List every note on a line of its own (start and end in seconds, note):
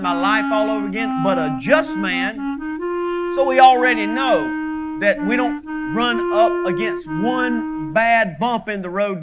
0.00 0.93 C#4
0.93 1.61 C4
1.61 1.84 C#4
1.84 2.07 D#4
2.07 2.30 C4
2.34 2.57 C#4
2.57 2.78 D#4
2.78 3.70 F4
3.70 5.11 D#4
5.13 5.60 D4
5.63 6.09 D#4
6.09 7.02 F4
7.03 7.96 D#4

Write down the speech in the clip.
my life all over again, but a just man. So we already know that we don't run up against one bad bump in the road